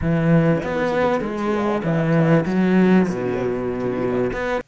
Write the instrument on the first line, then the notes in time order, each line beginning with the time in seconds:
cello
0.01 E3
0.63 B3
1.21 G#3
1.83 E3
2.46 F#3
3.08 B2
4.32 B3